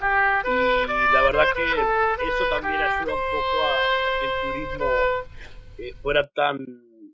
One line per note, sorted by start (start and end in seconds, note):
0.00 0.43 G4
0.44 0.87 B4
0.87 1.31 D5
1.32 1.54 C5
1.54 1.75 B4
1.75 2.18 A4
2.18 2.61 B4
2.62 3.06 G4
3.07 4.79 C5
4.79 5.23 B4